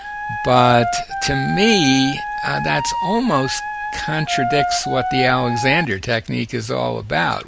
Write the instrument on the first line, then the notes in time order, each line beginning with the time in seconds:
flute
0.00 G#5
0.50 F5
1.09 G5
2.14 G#5
2.67 A#5
3.23 G#5
4.26 F5
4.81 F#5
5.32 G#5